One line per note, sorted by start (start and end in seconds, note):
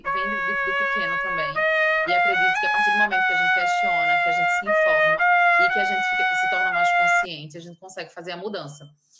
0.04 1.54 C#5
1.54 2.06 D#5
2.07 2.33 F5
2.33 2.55 F#5
2.55 3.07 G#5
3.10 3.60 F#5
3.60 4.64 F5
4.66 5.17 D#5
5.18 5.69 F5
5.69 6.72 F#5
6.72 7.24 F5